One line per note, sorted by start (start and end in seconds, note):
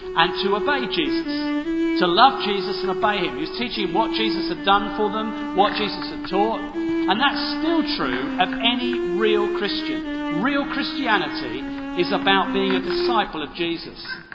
0.01 1.04 F#4
1.04 1.24 E4
1.24 1.65 D4
1.65 2.06 E4
2.06 3.71 F#4
3.76 4.55 E4
4.55 6.30 D4
6.30 6.51 E4
6.51 6.72 D4
6.74 7.15 E4
7.15 7.97 D4
7.98 8.80 C4
8.80 9.62 F4
9.62 10.03 D#4
10.03 10.45 D4
10.45 11.58 D#4
11.58 12.41 C#4
12.43 12.82 C4
12.82 13.23 F4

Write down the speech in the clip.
and to obey Jesus. To love Jesus and obey him. He was teaching them what Jesus had done for them, what Jesus had taught. And that's still true of any real Christian. Real Christianity is about being a disciple of Jesus.